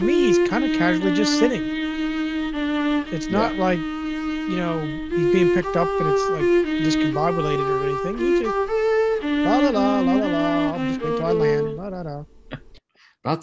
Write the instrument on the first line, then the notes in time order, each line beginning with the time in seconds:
viola
0.00 F4
0.49 D#4
1.00 D4
1.52 D#4
2.52 D4
3.05 D#4
5.10 F4
5.63 G4
6.39 F4
6.64 D#4
7.12 G4
8.18 F4
8.44 G4
8.68 A4
9.21 D4
9.72 C4
10.22 D4
10.73 C4
11.00 A#3
11.25 A3